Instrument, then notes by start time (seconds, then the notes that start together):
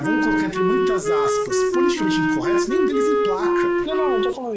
clarinet
0.00 D#4
0.52 F#4
1.01 G#4
1.46 F#4
1.70 F4
1.94 D#4
2.41 F4
2.66 F#4
2.90 G#4
3.38 F4
3.86 F#4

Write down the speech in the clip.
vamos colocar entre muitas aspas, politicamente incorretos, nenhum deles emplaca. Não, não, não tô falando